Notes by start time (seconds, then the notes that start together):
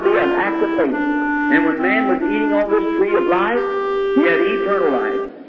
0.00 F4
0.43 E4
0.89 D4
1.76 C4
2.19 D4
2.65 E4
3.06 F4
3.53 G4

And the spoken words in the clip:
be an act of faith. And when man was eating on this tree of life, he had eternal life.